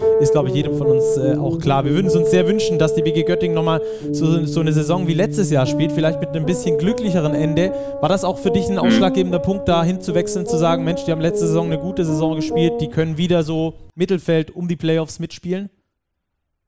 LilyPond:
\new Staff \with { instrumentName = "tuba" } { \time 4/4 \tempo 4 = 149 a4 fis8 d8 a4 d8 e8 | fis8 d8 a2.~ | a2 d2~ | d2 d'4 cis'4 |
b8 a8 b8 cis'8 d'4 cis'4~ | cis'4 ais4 c'4 cis'4 | fis4 gis4 ais8 c'8 cis'4 | gis4 cis'4 dis'4 ais4 | }